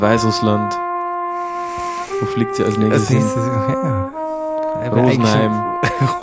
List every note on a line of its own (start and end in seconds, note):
0.00 2.07 F4
2.09 3.10 G4
3.10 4.11 C4
4.11 5.15 D#4
5.17 6.21 F4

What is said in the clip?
Weißrussland. Wo fliegt sie als nächstes hin? ja. Rosenheim.